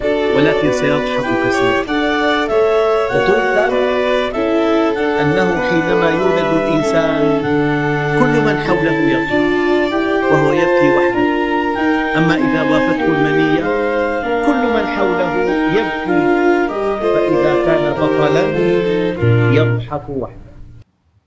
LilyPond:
<<
  \new Staff \with { instrumentName = "clarinet" } { \time 4/4 \tempo 4 = 97 d''2 g''4 fis''4 | e''4 fis''4 d''4 e''4 | fis''2 e''2 | fis''2 a''2 |
g''4 a''4 ais''4 g''4 | gis''4 g''4 f''2~ | f''4 g''4 f''4 dis''4 | d''4 c''2 ais'4 | }
  \new Staff \with { instrumentName = "violin" } { \time 4/4 a'4 b'4. cis''8 d''4 | cis''2 b'4 a'4~ | a'4 b'2 a'4~ | a'2. d''4~ |
d''8 c''4. ais'2 | c''4 g'4 c''4 ais'4~ | ais'2.~ ais'8 c''8~ | c''8 ais'4. a'4 f'4 | }
  \new Staff \with { instrumentName = "viola" } { \time 4/4 fis'2 g'4 a'4~ | a'4 fis'2 e'4 | d'2. cis'4 | d'2 e'4 f'4 |
g'4 f'2 dis'4~ | dis'2. d'4~ | d'4 dis'4 f'4 g'8 f'8~ | f'4 g'4 f'8 dis'8 d'4 | }
  \new Staff \with { instrumentName = "tuba" } { \time 4/4 d'8 cis'8 b4 e'4 d'4 | a4 ais4 b4 cis'4 | d'8 cis'8 b8 a8 g4 a4 | d2 cis'4 d'4 |
e'4 f'4 d'4 dis'4 | c'4 ais4 gis4 ais4~ | ais4 dis'4 d'4 g8 a8 | ais4 dis4 f4 ais,4 | }
>>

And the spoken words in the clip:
ولكن سيضحك كثيرا. بطولتك أنه حينما يولد الإنسان كل من حوله يضحك. وهو يبكي وحده. أما إذا وافته المنية كل من حوله يبكي فإذا كان بطلا يضحك وحده.